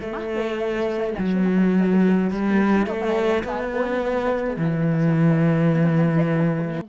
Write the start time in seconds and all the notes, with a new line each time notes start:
0.00 A3
1.18 F#3
2.31 G3
2.86 A3
3.43 B3
4.56 E3